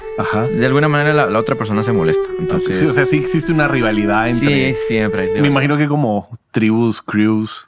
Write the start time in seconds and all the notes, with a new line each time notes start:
0.00 A4
1.71 G4
2.26 F#4
3.40 E4
4.55 A4